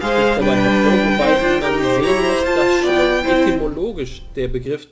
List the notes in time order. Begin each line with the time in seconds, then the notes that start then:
0.00 G#3 G#4 C5 F5
0.38 G3 D4 B4 G5
1.18 C4 D#4 C5
1.40 D4 F4
1.60 D#4 G4 A#4
1.82 C5
2.02 E4 C#5 A#5
2.22 C5
2.43 F4 A5
2.82 B3 D5 G5
3.22 C4 E4 C5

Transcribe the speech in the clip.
sticht dabei hervor, wobei man sehen muss, dass schon etymologisch der Begriff